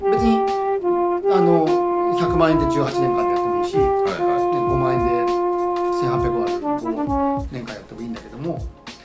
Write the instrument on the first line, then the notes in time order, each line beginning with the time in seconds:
saxophone
0.00 G4
0.79 F4
1.20 G4
1.61 F4
2.45 E4
2.88 F4
3.70 G4
4.13 F4
6.59 D4
6.82 E4
6.94 D4
7.05 C#4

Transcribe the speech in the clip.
別にあの 100万円で18年間でやってもいいし、はいは い。ね、5万円で 1800割る5 年間やってもいいんだけども、